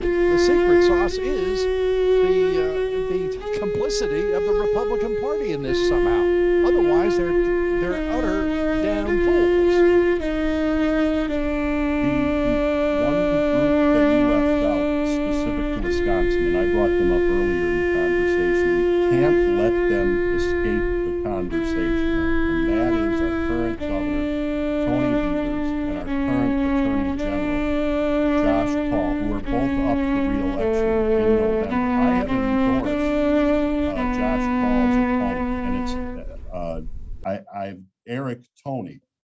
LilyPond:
\new Staff \with { instrumentName = "viola" } { \time 4/4 \tempo 4 = 53 f'4 fis'2 gis'4~ | gis'4 f'2 dis'4 | f'4 dis'4 d'2~ | d'2 f'2~ |
f'2. e'4~ | e'4 d'2 cis'4 | d'2 cis'4 a4 | b8 c'8 d'4 b2 | }